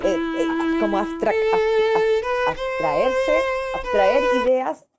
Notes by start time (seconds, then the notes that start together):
0.02 E4
1.28 A4
2.22 B4
2.56 C5
3.83 B4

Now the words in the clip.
eh, eh, como abstraerse, abstraer ideas